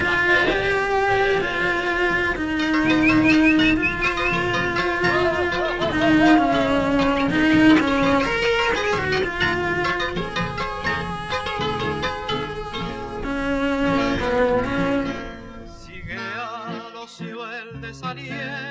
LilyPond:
\new Staff \with { instrumentName = "cello" } { \time 4/4 \tempo 4 = 127 f'4 g'2 f'4~ | f'4 dis'2. | f'1~ | f'8 dis'4 cis'2 dis'8~ |
dis'8 cis'4 ais'4 gis'8 fis'8 f'8~ | f'4. gis'2~ gis'8~ | gis'1 | cis'2 b4 cis'4 | }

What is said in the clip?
la gente. desaliento,